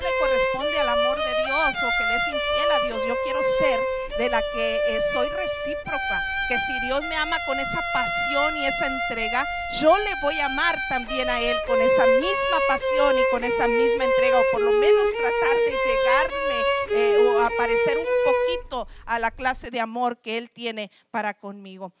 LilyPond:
\new Staff \with { instrumentName = "violin" } { \time 4/4 \tempo 4 = 103 c''4 d''4 dis''8 g''8 f''4 | d''4 c''2 d''4~ | d''2 g''2 | f''1~ |
f''4 g''2 dis''4 | c''4 cis''4 c''4 ais'4 | c''4 gis'4 ais'4 c''4 | cis''4 gis'4 ais'4 b'4 | }